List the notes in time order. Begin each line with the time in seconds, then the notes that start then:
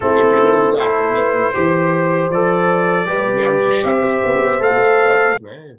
0.00 A3 C4 E4 A4
0.78 E4 A4 C5
1.14 B4
1.54 E3 G4 C5
2.29 F3 A4 D5
3.05 G3 G4 B4
3.83 C4 C5 E5
4.24 B3
4.59 A3 A4 F5